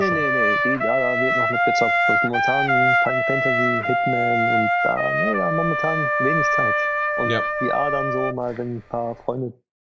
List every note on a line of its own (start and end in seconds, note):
0.00 0.76 D5
0.79 1.53 E5
1.53 2.29 F5
2.33 2.68 G5
2.68 3.06 F5
3.06 3.82 E5
3.82 4.96 F5
4.96 5.34 D#5
5.34 8.38 D5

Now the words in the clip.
nee, schon. Nee, nee, nee, die, ja, da wird noch mitgezockt. Das momentan Final Fantasy, Hitman und da, nee, da momentan wenig Zeit. Und ja. VR dann so mal, wenn ein paar Freunde